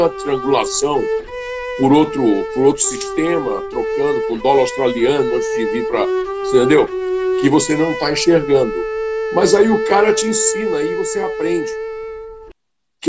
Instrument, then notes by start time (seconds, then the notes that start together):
viola
0.00 G4
0.93 A4
1.27 B4
1.88 A4
2.83 G4
3.72 A4
4.39 B4
5.00 A4
5.93 F#4
6.24 G4
6.88 F#4
7.51 B4
8.11 A4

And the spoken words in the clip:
uma triangulação por outro, por outro sistema, trocando com dólar australiano antes de vir para. Entendeu? Que você não está enxergando. Mas aí o cara te ensina, aí você aprende que